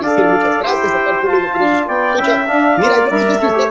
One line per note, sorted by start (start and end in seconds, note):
0.00 0.61 D4
0.00 0.66 A4
0.00 0.63 D5
0.00 0.64 F5
0.63 1.23 E4
0.63 1.25 G4
0.63 1.54 C5
0.63 1.26 G5
1.23 1.54 F4
1.23 2.17 F4
1.23 1.88 A5
1.54 1.87 D4
1.54 1.84 F5
1.87 2.16 B3
1.87 2.18 D5
1.87 2.47 G5
2.16 2.47 C#4
2.16 2.46 E4
2.16 2.77 E5
2.46 2.77 D4
2.46 2.81 D4
2.46 3.08 F5
2.77 3.10 A#3
2.77 3.10 F4
2.77 3.39 D5
3.09 3.40 G3
3.09 3.39 A#4
3.09 3.70 E5
3.39 3.70 A3
3.39 3.53 A4
3.39 3.70 C#5
3.53 3.69 G4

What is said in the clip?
Nacir, muchas gracias, a todo el público que nos escucha. Mira, yo no sé si está